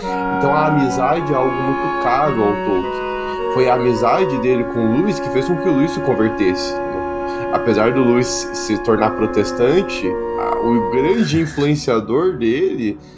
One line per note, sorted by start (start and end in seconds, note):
0.00 1.11 F#3
0.00 1.16 C#4
0.00 0.84 A#4
0.00 1.15 F#5
0.88 1.15 B4
1.12 2.23 C#3
1.12 2.21 F4
1.12 2.81 C#5
1.12 2.23 G#5
2.21 2.79 F#3
2.21 4.44 F#4
2.21 4.45 A#5
2.81 3.36 G#3
2.81 3.36 B4
3.36 3.92 A#3
3.36 11.14 C#5
3.92 4.46 B3
4.46 8.90 C#4
4.46 11.12 F4
4.46 10.02 G#5
8.93 10.02 C4
10.02 11.13 A#3
10.02 11.14 A#5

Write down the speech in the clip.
Então a amizade é algo muito caro ao Tolkien foi a amizade dele com o Luiz que fez com que o Luiz se convertesse. Apesar do Luiz se tornar protestante, o grande influenciador dele